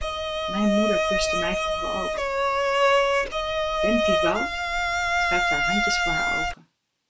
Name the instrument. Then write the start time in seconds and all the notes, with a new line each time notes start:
violin
0.01 D#5
2.17 C#5
3.31 D#5
4.35 F5